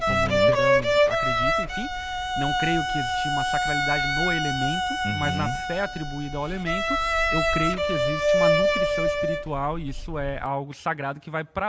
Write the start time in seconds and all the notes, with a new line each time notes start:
0.00 E5
0.29 D5
0.54 C#5
0.83 D5
1.10 E5
1.69 F#5
6.65 E5
7.77 D5